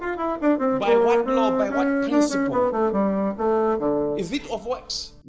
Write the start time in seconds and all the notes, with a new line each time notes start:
0.00 F4
0.17 E4
0.41 D4
0.58 C4
0.85 A#3
1.24 C4
1.69 C#4
2.10 D4
2.29 C#4
2.52 B3
2.71 A3
2.92 G3
3.37 A3
3.78 D3